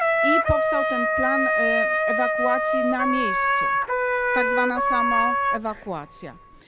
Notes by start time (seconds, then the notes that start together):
0.00 E5
0.44 D#5
2.98 C#5
3.88 B4
4.75 C#5